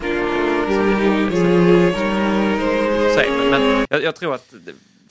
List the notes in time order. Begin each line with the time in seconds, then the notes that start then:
0.00 A#3 D4 F4 A#4
0.33 A3
0.66 G3 G4
0.97 D#4
1.28 F3 F4 G#4 C#5
1.93 G3 D#4 A#4
2.57 G#3 C5
2.92 G#4
3.22 A#3 C#4 C#5
3.55 G#3 C4